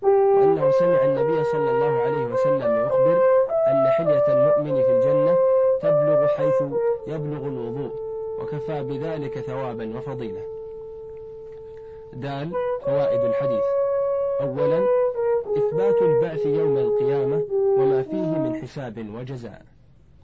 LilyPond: \new Staff \with { instrumentName = "horn" } { \time 4/4 \tempo 4 = 103 g'4 c''4 ais'2 | c''8 d''8 c''4 e''4 d''4 | c''2 d''4 c''8 ais'8 | a'1~ |
a'1~ | a'4. b'8 cis''2~ | cis''4 b'4 ais'8 gis'8 ais'4 | gis'2 g'4 dis'4 | }